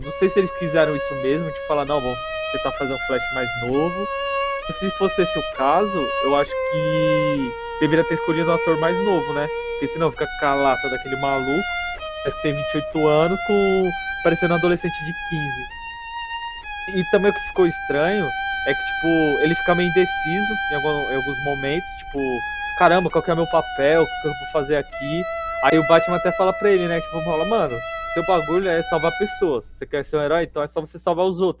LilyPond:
\new Staff \with { instrumentName = "violin" } { \time 4/4 \tempo 4 = 65 cis''2 dis''4 f''4 | cis''4 dis''4 cis''4 c''4 | ais'2. fis''4 | f''4 dis''4 f''4 g''4 |
gis''4 ais''4 gis''4 g''4~ | g''1 | gis''4 fis''2 e''4~ | e''4 dis''4 e''4 fis''4 | }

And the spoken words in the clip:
Não sei se eles quiseram isso mesmo, de falar, não, vamos tentar fazer um Flash mais novo. Se fosse esse o caso, eu acho que deveria ter escolhido um ator mais novo, né? Porque senão fica com a lata daquele maluco, parece que tem 28 anos, com parecendo um adolescente de 15. E também o que ficou estranho é que, tipo, ele fica meio indeciso em, algum, em alguns momentos, tipo, caramba, qual que é o meu papel, o que, que eu vou fazer aqui? Aí o Batman até fala pra ele, né? Tipo, fala, mano, seu bagulho é salvar pessoas. Você quer ser um herói? Então é só você salvar os outros.